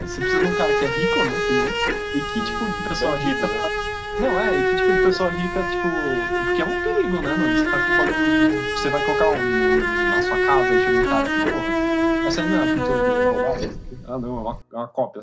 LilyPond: \new Staff \with { instrumentName = "cello" } { \time 4/4 \tempo 4 = 141 f'8 fis'8 gis'4 ais'4 gis'4 | ais'8 gis'2.~ gis'8~ | gis'2 fis'2 | f'1~ |
f'4 dis'4 f'4 dis'4 | gis'2 fis'4 f'4 | fis'2 cis'8 dis'8 e'4~ | e'4 dis'4 b2 | }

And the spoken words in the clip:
você precisa de um cara que é rico, né? Primeiro. E que E tipo de pessoa bandido, rica. né? Não, é, e que tipo de pessoa rica, tipo. Porque é um perigo, né, mano? Você tá com um bagulho. Você vai colocar onde? No... Na sua casa e chega um cara assim, porra. Essa aí não é a pintura que roubaram, não sei o quê. Ah, não, é uma, é uma cópia.